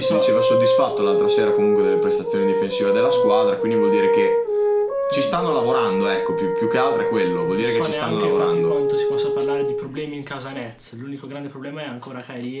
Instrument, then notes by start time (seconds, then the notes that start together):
horn
0.00 C5
0.88 G#4
2.23 A#4
2.69 B4
3.58 A#4
4.45 G#4
4.88 C#5
5.37 A#4
8.07 G#4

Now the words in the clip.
si diceva soddisfatto l'altra sera comunque delle prestazioni difensive della squadra, quindi vuol dire che ci stanno lavorando, ecco, più, più, che altro è quello, vuol dire so che ci stanno lavorando. quanto si possa parlare di problemi in casa Nets, l'unico grande problema è ancora Kyrie